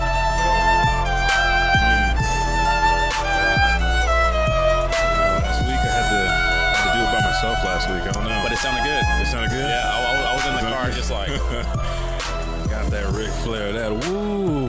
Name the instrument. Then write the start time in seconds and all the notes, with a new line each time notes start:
violin
0.00 A5
1.05 G5
2.16 A5
3.23 G5
3.80 F#5
4.07 E5
4.31 D#5
4.89 E5
5.43 F#5
8.27 G#5
9.37 F#5